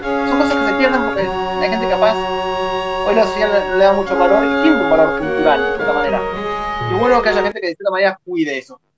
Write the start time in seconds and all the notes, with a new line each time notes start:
0.00 C#4 G#4 C#5 F5
1.17 F#3 F#4 A#5
4.05 C#4 G#4 F5
5.20 A#3 F#4 F#5
5.50 G#4
5.78 G#3 A#4 F5
6.07 F#3 D#5
6.36 G#3 G#4
6.95 C5
7.21 F#4 A#4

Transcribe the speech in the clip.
son cosas que se pierden porque hay gente capaz, hoy la sociedad le, le da mucho valor y tiene un valor cultural, de cierta manera. Y Mm. bueno que haya gente que de cierta manera cuide eso,